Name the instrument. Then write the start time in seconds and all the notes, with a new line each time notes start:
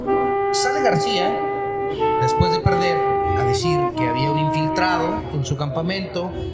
saxophone
0.04 G4
1.96 A4
2.61 G4
3.59 F4
3.92 D#4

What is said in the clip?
Sale García, después de perder, a decir que había un infiltrado en su campamento.